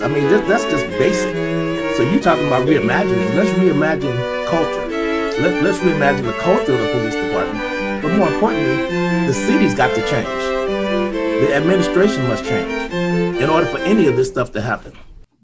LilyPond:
<<
  \new Staff \with { instrumentName = "violin" } { \time 4/4 \tempo 4 = 135 gis'4 cis''4 c''4 cis''4~ | cis''4 dis''4 cis''2~ | cis''4 d''2 e''4 | fis''8 g''16 a''16 g''8 fis''8 e''4 fis''4~ |
fis''4 g''4 e''8 a''8 g''4 | a''4 g''4 f''4 e''4 | d''4 c''4 d''4 e''4 | f''8 g''8 a''4 g''2 | }
  \new Staff \with { instrumentName = "violin" } { \time 4/4 e'4. fis'8 gis'2 | ais'4 b'4 ais'2~ | ais'4 b'2 a'4~ | a'4 b'4 cis''4 d''4 |
a'4 b'4 g'4 c''4~ | c''4 b'4 c''8 d''8 c''4 | b'4 a'4 g'2 | a'8 ais'8 c''8 a'8 d''4 c''8 ais'8 | }
  \new Staff \with { instrumentName = "viola" } { \time 4/4 cis'2 dis'4 e'4~ | e'4 fis'2.~ | fis'2 g'4 e'4 | d'2 a'2 |
d'2 c'8 d'8 e'4 | f'8 e'8 d'4 a'4 g'4~ | g'8 f'8 e'4 d'4 c'4~ | c'4 f'2 e'4 | }
  \new Staff \with { instrumentName = "cello" } { \time 4/4 cis'8 b8 a4 gis8 fis8 e4 | dis8 cis8 b,4 fis2~ | fis4 b2 cis'4 | d'4 g4 a4 d'4~ |
d'8 c'8 b8 g8 c'8 b8 a8 c'8 | f4 g4 a8 b8 c'4 | g4 a4 b4 c'4 | a4 f4 ais4 c'4 | }
>>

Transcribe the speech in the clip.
I mean, just, that's just basic. So you're talking about reimagining? Let's reimagine culture. Let, let's reimagine the culture of the police department. But more importantly, the city's got to change. Mm-hmm. The administration must change in order for any of this stuff to happen.